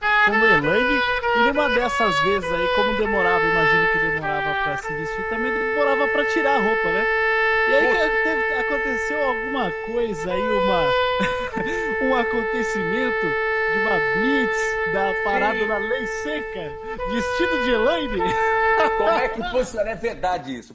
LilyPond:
\new Staff \with { instrumentName = "oboe" } { \time 4/4 \tempo 4 = 99 gis'8 a'8 b'4 ais'8 b'8 cis''4 | b'4 a'2 g'4 | a'1~ | a'1~ |
a'4 b'2 a'4~ | a'1~ | a'1 | b'2 a'2 | }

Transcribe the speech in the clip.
como Elaine. E numa dessas vezes aí, como demorava, imagino que demorava pra se vestir, também demorava pra tirar a roupa, né? E aí que teve- aconteceu alguma coisa aí, uma, um acontecimento de uma blitz da parada Sim. da lei seca, vestido de Elaine. Como é que funciona? É verdade isso.